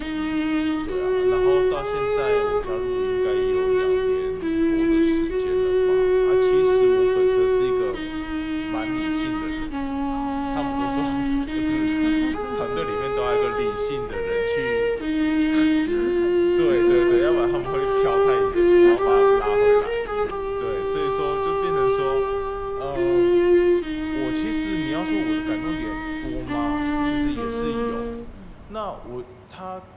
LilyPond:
\new Staff \with { instrumentName = "viola" } { \time 4/4 \tempo 4 = 68 dis'4 fis'4 gis'4 fis'4~ | fis'4 e'4 fis'2~ | fis'4 dis'2 cis'4~ | cis'4 dis'4 gis'2 |
ais'4 dis'4 f'2 | g'4 f'8 g'8 gis'8 ais'16 gis'16 g'4~ | g'2 f'4 dis'4~ | dis'2 d'4 ais4 | }